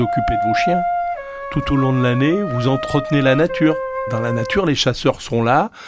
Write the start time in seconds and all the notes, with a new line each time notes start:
0.00 F5
1.15 C#5
2.29 D#5
3.47 C5